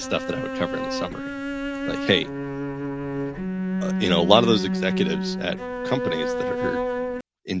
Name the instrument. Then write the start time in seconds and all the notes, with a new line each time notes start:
cello
0.00 C4
1.12 C#4
2.22 C#3
3.36 F#3
5.57 B3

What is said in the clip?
stuff that I would cover in the summary. Like, hey, uh, you know, a lot of those executives at companies that are in